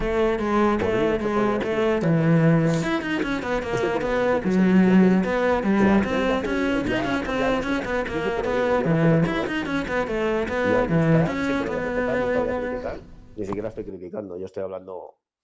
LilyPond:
\new Staff \with { instrumentName = "cello" } { \time 4/4 \tempo 4 = 149 a4 gis4 a4 gis4 | a4 e2 e'8 dis'8 | cis'8 b8 ais4 b4 fis4~ | fis4 b4 g4 c'4 |
cis'4 dis'8 cis'8 c'4 cis'8 b8 | ais4 b4 e4 e'8 dis'8 | cis'8 b8 a4 b4 e4 | cis'4 b2. | }